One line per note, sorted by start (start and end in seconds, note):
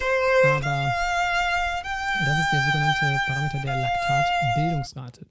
0.00 0.61 C5
0.62 1.83 F5
1.83 3.65 G5
3.66 4.87 F5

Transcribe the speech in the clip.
Aber das ist der sogenannte Parameter der Laktatbildungsrate.